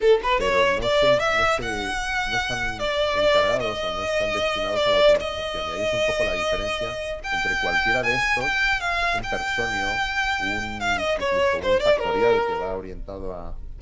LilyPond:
\new Staff \with { instrumentName = "violin" } { \time 4/4 \tempo 4 = 150 a'8 b'8 cis''4 d''4 e''4 | fis''2. d''4~ | d''4 dis''2. | d''4 dis''2.~ |
dis''2 g''2 | gis''4 g''4 f''4 g''4~ | g''2. f''8 dis''8 | cis''4 c''8 d''8 ais'2 | }